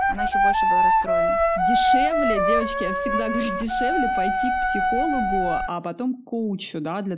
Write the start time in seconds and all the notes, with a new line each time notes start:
0.00 G5
0.16 F#5
0.31 G5
0.52 A5
1.06 E5
1.57 F#5
2.09 E5
2.35 D5
2.60 C#5
3.67 F#5